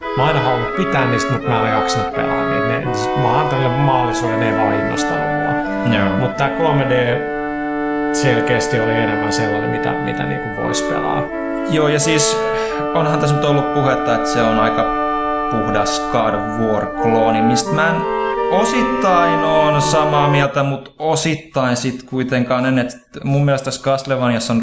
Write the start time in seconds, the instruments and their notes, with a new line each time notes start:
0.01 bassoon E4, clarinet G#4, oboe B4, flute E5
0.33 bassoon D#4
0.72 bassoon C#4, oboe C#5
1.39 bassoon C4, clarinet A4, oboe D#5, flute F#5
2.10 bassoon C#4, clarinet G#4, oboe C#5, flute E5
2.81 bassoon D#4, clarinet F#4, oboe B4, flute F#5
3.51 clarinet E4, bassoon E4, flute G#5
4.22 bassoon C#4, oboe A4, flute E5
4.92 clarinet D4, bassoon D4, flute F#5
5.63 bassoon G3, oboe B4, flute E5
6.34 bassoon A3, clarinet C#4, oboe A4
7.06 bassoon D3, clarinet D4, flute F#5
10.55 bassoon D4, clarinet F#4, flute D5
11.27 bassoon C#4, clarinet E4, flute E5
11.98 bassoon A3, clarinet A4, oboe C#5
12.68 bassoon D4, oboe D5, flute F#5
16.91 clarinet D4, flute G5
16.97 bassoon A#3
17.31 bassoon A3
17.63 bassoon G3, clarinet G4, flute A#5
17.98 bassoon A3, oboe C5
18.33 bassoon A#3, oboe D5
18.71 bassoon C4
19.06 bassoon D4, flute A5
19.76 bassoon D3, clarinet F#4
20.12 oboe C5